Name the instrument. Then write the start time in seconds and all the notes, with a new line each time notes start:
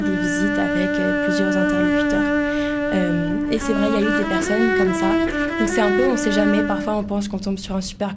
cello
0.00 D4
3.60 C#4
4.02 D4
4.22 E4
4.44 F#4
4.86 E4
5.31 D4
5.48 E4
5.69 F#4
6.10 D4